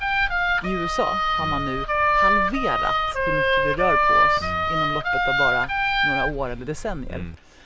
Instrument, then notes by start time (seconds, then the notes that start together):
oboe
0.00 G5
0.29 F5
0.63 D#5
1.87 D5
2.53 D#5
3.14 C5
3.78 D5
4.40 D#5
5.04 F5
5.68 G5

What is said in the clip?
i USA har man nu halverat hur mycket vi rör på oss Mm. inom loppet av bara några år eller decennier. Mm.